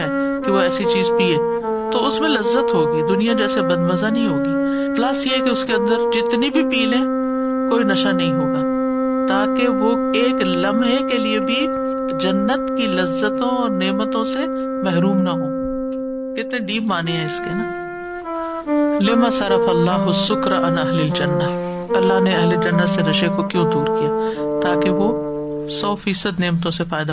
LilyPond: \new Staff \with { instrumentName = "bassoon" } { \time 4/4 \tempo 4 = 74 cis'8 c'8 ais4 a4 ais4 | c'4 cis'4. c'8 ais4 | c'1~ | c'1~ |
c'1~ | c'4 f'4. e'8 d'8 c'8 | ais8 g8 c'4 f4 ais8 a8 | g4 a4 d2 | }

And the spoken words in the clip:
ہے کہ وہ ایسی چیز پیے۔ تو اس میں لذت ہوگی، دنیا جیسے بد مزہ نہیں ہوگی۔ پلس یہ کہ اس کے اندر جتنی بھی پی لیں، کوئی نشہ نہیں ہوگا۔ تاکہ وہ ایک لمحے کے لیے بھی جنت کی لذتوں اور نعمتوں سے محروم نہ ہو کتنے ڈیپ مانے ہیں اس کے نا۔ لما صرف اللہ شکر ان اہل جنا اللہ نے اہل جنت سے نشے کو کیوں دور کیا؟ تاکہ وہ سو فیصد نعمتوں سے فائدہ